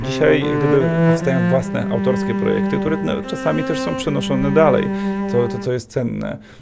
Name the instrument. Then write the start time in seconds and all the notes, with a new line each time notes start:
cello
0.02 C3
0.40 D3
0.79 E3
1.20 F3
1.61 G3
3.23 C4
4.05 G3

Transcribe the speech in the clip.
Dzisiaj gdyby powstają własne autorskie projekty, które no, czasami też są przenoszone dalej, to, to co jest cenne.